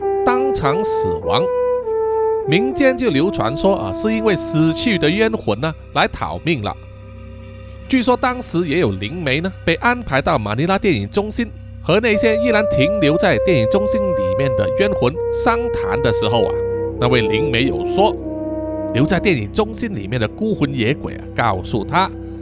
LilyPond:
\new Staff \with { instrumentName = "horn" } { \time 4/4 \tempo 4 = 99 g'4 a'4 b'4 a'4 | g'8 f'8 e'2.~ | e'4 c''2.~ | c''1~ |
c''1 | d''2 c''2~ | c''4 ais'2. | a'4 f'4 dis'2 | }